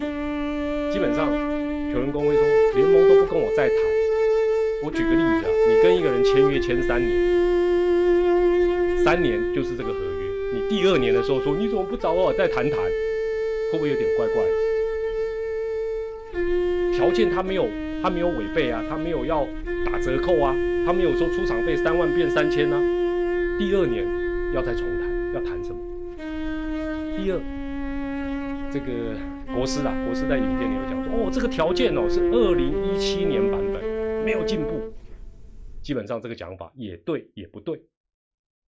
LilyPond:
\new Staff \with { instrumentName = "viola" } { \time 4/4 \tempo 4 = 55 d'2 a'8 g'8 a'4~ | a'8 e'8 a'8 g'8 f'2~ | f'4 g'2 a'4~ | a'2. f'4 |
dis'2 f'2~ | f'1 | dis'4 cis'2 c'4~ | c'4 f4 g4 a4 | }